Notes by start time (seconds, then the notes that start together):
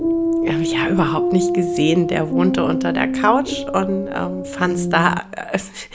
0.00 E4
1.14 F4
2.29 C4
3.48 C#4
4.63 F3